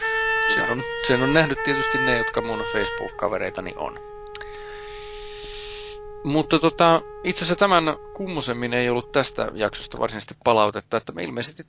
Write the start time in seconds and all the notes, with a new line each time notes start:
0.00 A4
0.77 A#4
1.55 A4
2.34 A#4
3.12 G#4